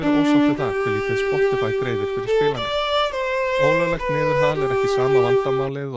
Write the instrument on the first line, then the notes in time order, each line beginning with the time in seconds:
violin
0.01 D4
0.57 G4
2.26 A4
2.56 D5
3.11 C5
3.99 B4
4.54 G4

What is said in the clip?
verið ósátt við það hver lítið Spotify greiðir fyrir spilanir. Ólöglegt niðurhal er ekki sama vandamálið